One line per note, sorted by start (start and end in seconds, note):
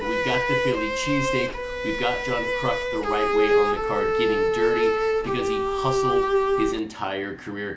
0.00 0.74 B4
0.74 1.49 C5
1.53 3.03 B4
3.03 3.76 G#4
3.76 5.26 A4
5.26 6.76 G4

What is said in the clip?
But we've got the Philly cheesesteak. We've got John Kruk the right way on the card, getting dirty because he hustled his entire career.